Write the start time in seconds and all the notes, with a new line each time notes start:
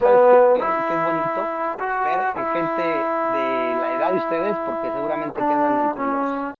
0.00 B3
0.59 E4
1.79 F#4
2.36 E4
5.38 D4
5.95 C#4